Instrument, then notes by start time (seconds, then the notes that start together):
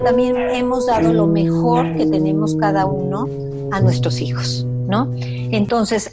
tuba
0.00 B3
0.97 E3
1.90 D#3
2.82 C#3
3.80 B2